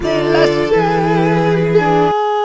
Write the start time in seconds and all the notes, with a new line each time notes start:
0.00 D3 F4 A4 D5
0.70 E3 E4 B4
1.43 G#4
1.79 D4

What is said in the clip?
de la Champions.